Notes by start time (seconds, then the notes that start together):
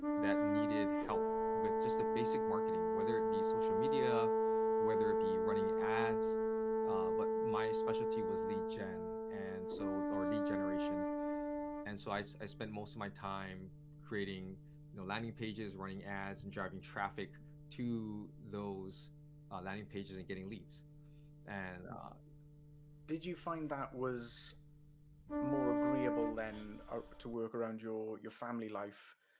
0.00 D4
1.07 A3
9.76 D4
11.86 D3
25.28 D4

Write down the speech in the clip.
that needed help with just the basic marketing whether it be social media whether it be running ads uh, but my specialty was lead gen. And so or lead generation and so I, I spent most of my time creating you know landing pages running ads and driving traffic to those uh, landing pages and getting leads and uh, did you find that was more agreeable then uh, to work around your your family life